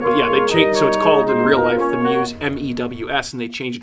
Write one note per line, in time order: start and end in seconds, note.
0.00 0.26 A#3
0.00 0.49 F4
0.00 1.01 A#4
0.00 0.51 C#5
0.26 0.52 G#3
0.49 1.01 G3
0.49 1.76 D#4
0.49 0.74 D#5
0.74 1.25 C#5
1.01 1.52 G#3
1.01 1.26 G#4
1.26 1.52 F#4
1.26 1.53 C5
1.52 2.31 A#3
1.52 2.03 F4
1.52 1.79 A#4
1.78 2.03 C#4
1.78 2.30 C#5
2.04 2.29 F#4
2.04 2.29 A#4